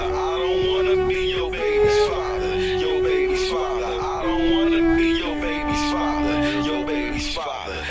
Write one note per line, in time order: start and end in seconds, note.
0.00 1.57 F#4
1.57 2.10 G#4
2.10 4.21 F#4
4.22 5.23 E4
5.23 7.34 D4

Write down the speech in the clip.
I don't wanna be your baby's father, your baby's father. I don't wanna be your baby's father, your baby's father.